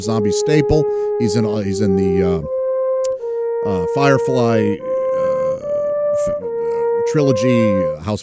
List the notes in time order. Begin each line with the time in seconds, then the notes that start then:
0.00 G#4
1.61 G4
2.41 C5
3.19 A#4
4.79 C5
5.61 D5
6.41 A#4
7.16 C5